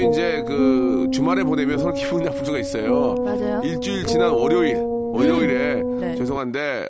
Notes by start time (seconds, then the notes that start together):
0.00 A#3
0.56 C4
1.74 C#4
2.86 B3
4.05 A#3
5.18 B3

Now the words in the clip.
이제 그 주말에 보내면 서로 기분이 나쁠 수가 있어요. 맞아요. 일주일 지난 월요일. 월요일에 네. 죄송한데